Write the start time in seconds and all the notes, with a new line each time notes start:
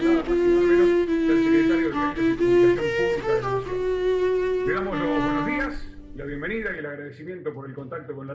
0.00 E4
0.27 F4
1.07 E4
1.92 D4
2.16 E4
2.38 F4
2.78 A#4
3.23 A4
3.42 G4
3.66 F#4
4.91 D4